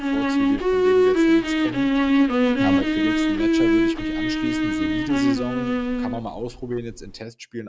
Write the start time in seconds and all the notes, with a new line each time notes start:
0.00 C#4
0.60 F#4
1.15 E4
1.43 D#4
1.73 C#4
2.28 B3
2.55 C#4
2.81 D#4
3.38 E4
3.98 D#4
5.10 C#4
5.34 B3